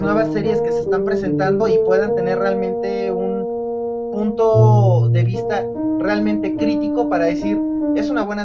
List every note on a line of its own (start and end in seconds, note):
0.00 0.41 D#3
0.44 0.85 A#3
0.85 1.23 G3
1.23 1.43 D3
1.43 1.64 G3
1.66 2.05 A3
2.05 4.51 A#3
4.53 5.33 A#2
5.33 5.74 A#3
5.74 6.57 D#4
6.57 7.39 D4
7.41 7.80 D#4
7.80 8.22 D4